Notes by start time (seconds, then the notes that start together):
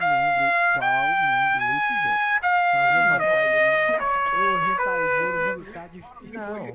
0.00 F5
0.81 G5
1.59 G#5
2.42 F5
3.19 D#5
3.99 C#5
4.78 B4